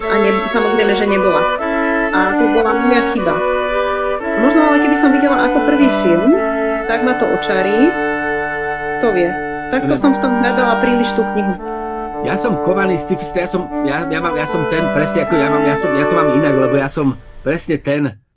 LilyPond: <<
  \new Staff \with { instrumentName = "flute" } { \time 4/4 \tempo 4 = 114 e''4 fis''4 d''4 e''4 | fis''2 d''2 | e''4 fis''2 e''4~ | e''4 fis''2.~ |
fis''2. g''4~ | g''2 fis''2~ | fis''1 | e''2 d''2 | }
  \new Staff \with { instrumentName = "oboe" } { \time 4/4 cis''2 b'4 a'4~ | a'8 b'8 cis''4 b'2 | a'2 b'2 | a'1~ |
a'2. ais'4~ | ais'2 a'2~ | a'2. b'4~ | b'4 a'2. | }
  \new Staff \with { instrumentName = "clarinet" } { \time 4/4 a'4 fis'2 e'4 | d'4 cis'4 fis'4 g'4 | e'4 d'2. | cis'4 d'2.~ |
d'1~ | d'1~ | d'1~ | d'4 cis'4 fis'2 | }
  \new Staff \with { instrumentName = "bassoon" } { \time 4/4 a4 ais4 b4 cis'4 | d'4 ais4 b2 | cis'4 d'8 cis'8 b8 a8 g4 | a4 d2.~ |
d2. g4~ | g2 a4 d4~ | d2 d'8 cis'8 b8 a8 | g4 a4 d2 | }
>>